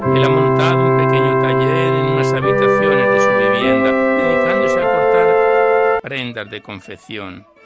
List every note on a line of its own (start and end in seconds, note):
0.00 2.43 C3
0.00 2.40 E4
0.00 2.42 G4
0.00 2.41 C5
2.41 3.61 G3
2.41 4.81 G4
2.41 3.60 B4
2.41 3.60 D5
3.60 4.21 C4
3.60 6.00 C5
3.60 4.80 E5
4.22 4.80 B3
4.80 6.00 A3
4.80 6.00 A4
4.80 6.00 F5